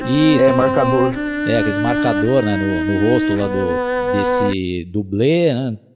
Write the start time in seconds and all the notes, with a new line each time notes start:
0.00 C4
1.14 D4
2.25 D#4
3.40 B3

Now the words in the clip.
De, isso. É, marcador é, aqueles marcador, né, no, no rosto lá do, desse dublê, né?